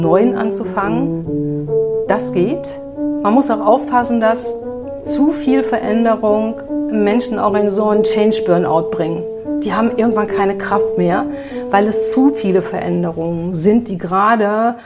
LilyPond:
\new Staff \with { instrumentName = "tuba" } { \time 4/4 \tempo 4 = 146 g4. fis8 e4 d4 | a4 b4 cis'4~ cis'16 d'8.~ | d'4.~ d'16 cis'8 b8 ais8 b8 cis'16~ | cis'16 d'4 a4 b4 cis'8.~ |
cis'16 d'4 b4 g4 a8.~ | a2. d'8 cis'8 | b8 a8 g4 a4 d'8 cis'8 | b4 a2. | }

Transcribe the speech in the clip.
neuen anzufangen. Das geht. Man muss auch aufpassen, dass zu viel Veränderung Menschen auch in so einen Change-Burnout bringen. Die haben irgendwann keine Kraft mehr, weil es zu viele Veränderungen sind, die gerade